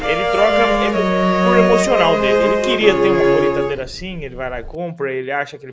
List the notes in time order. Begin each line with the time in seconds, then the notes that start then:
0.00 A#3 A#4 D5 F5
0.47 G#3
0.92 F#3 C#5 D#5
1.86 G#3 G#4 C5
2.58 F#4
2.79 C#3 F4 G#4 C#5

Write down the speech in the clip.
ele troca emo, por emocional dele. Ele queria ter uma colheitadeira assim, ele vai lá e compra, ele acha que ele